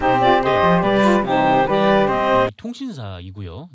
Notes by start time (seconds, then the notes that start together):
0.00 C4 D#4 G4 C5
0.21 F4 D5
0.41 G4 C5 D#5
0.53 D4
0.62 F3
0.82 G3 B4 D5
1.02 F4
1.22 C3 D#4 G4 C5
1.66 G3 G4 B4 D5
2.07 C4 C5 D#5